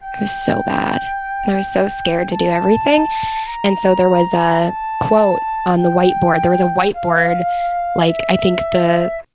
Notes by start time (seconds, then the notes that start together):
0.00 G5
2.30 A5
3.45 A#5
4.60 A5
5.75 G5
6.93 F5
8.06 E5